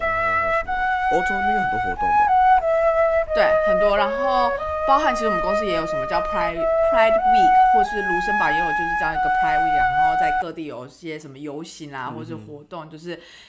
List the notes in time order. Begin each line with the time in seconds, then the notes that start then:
0.00 E5
0.65 F#5
1.96 G#5
2.27 F#5
2.60 E5
3.26 D#5
3.95 C#5
4.57 D#5
6.54 E5
7.18 F#5
7.83 G#5
9.12 F#5